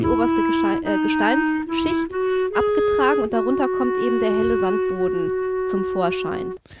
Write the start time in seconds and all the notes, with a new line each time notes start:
0.00 E4
0.82 D#4
1.66 E4
2.09 F#4
2.50 G#4
3.29 F#4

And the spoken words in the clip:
die oberste Geste äh, Gesteinsschicht, abgetragen und darunter kommt eben der helle Sandboden zum Vorschein.